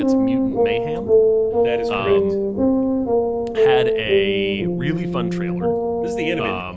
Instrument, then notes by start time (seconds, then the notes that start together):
tuba
0.00 C4
0.54 A#3
1.06 A3
1.52 A#3
2.04 G3
2.57 C4
3.06 A#3
3.54 A3
4.07 G3
4.60 F3
5.60 A#3